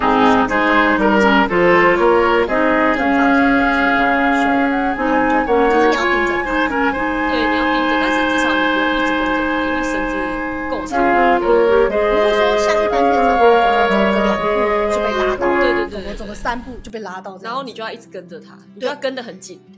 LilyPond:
<<
  \new Staff \with { instrumentName = "flute" } { \time 4/4 \tempo 4 = 121 gis'4 c''4 ais'4 c''4 | cis''4 dis''4 f''2~ | f''4. fis''8 gis''4 fis''4 | gis''1~ |
gis''1~ | gis''2 f''4 cis''4 | dis''2 f''2 | e''8 dis''2~ dis''8 cis''4 | }
  \new Staff \with { instrumentName = "oboe" } { \time 4/4 dis'4 gis'4 ais'4 a'4 | ais'4 gis'2.~ | gis'2. cis''4~ | cis''4 c''8 ais'8 c''2~ |
c''1~ | c''2 gis'4 ais'4 | c''2 cis''2~ | cis''2 c''4 gis'4 | }
  \new Staff \with { instrumentName = "clarinet" } { \time 4/4 c'4 dis'4. cis'8 f'4~ | f'4 dis'4 cis'2~ | cis'2 dis'4 cis'8 dis'8 | f'4 dis'8 cis'8 dis'2~ |
dis'1~ | dis'2 f'4. g'8 | gis'2. ais'4~ | ais'4 gis'4. fis'8 f'4 | }
  \new Staff \with { instrumentName = "bassoon" } { \time 4/4 gis,4 gis4 g4 f4 | ais4 c'4 cis'2 | cis4 cis'4 c'4 ais4 | gis1~ |
gis1~ | gis2 cis'8 c'8 ais4 | gis2 cis'8 c'8 ais8 gis8 | g4 gis2 cis4 | }
>>